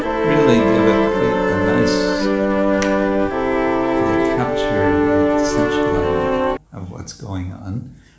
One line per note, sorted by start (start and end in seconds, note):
0.00 0.56 A3
0.00 1.10 E4
0.00 2.18 A4
0.00 2.20 C5
0.56 1.10 G3
1.11 2.17 F#3
1.11 3.30 D4
2.17 3.26 G3
2.17 5.48 G4
2.17 3.29 B4
3.28 4.37 C3
3.28 4.39 E4
3.28 6.57 A4
4.39 6.57 D3
4.39 6.02 D4
5.48 6.57 F#4
6.02 6.57 C4